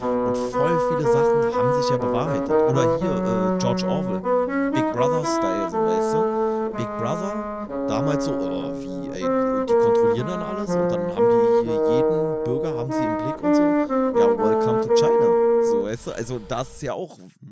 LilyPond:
\new Staff \with { instrumentName = "bassoon" } { \time 4/4 \tempo 4 = 121 b,4 b4 ais4 b4 | b,8 cis8 dis8 e8 fis2~ | fis8 b8 cis'8 dis'8 b8 e'4 a8~ | a4. gis2 cis8~ |
cis2~ cis8 c'4 ais8~ | ais8 gis4 f4 ais4 dis8~ | dis2 dis'4 d'4 | c'8 ais8 a4 ais2 | }